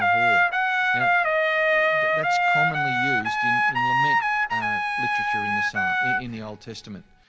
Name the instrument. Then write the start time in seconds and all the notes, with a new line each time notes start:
trumpet
0.00 F5
0.51 F#5
1.00 F5
1.24 D#5
2.22 F5
2.73 F#5
3.24 G#5
3.74 A#5
4.21 G#5
4.50 A#5
4.61 G#5
5.74 F#5